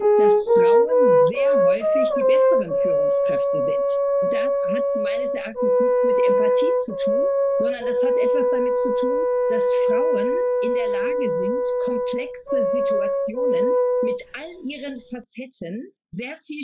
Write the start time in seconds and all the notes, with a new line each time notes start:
0.00 G#4
0.46 A#4
0.88 B4
1.34 C#5
1.80 D#5
2.11 C#5
2.20 C5
2.67 C#5
5.54 B4
6.88 C#5
7.79 B4
12.46 C#5
13.33 B4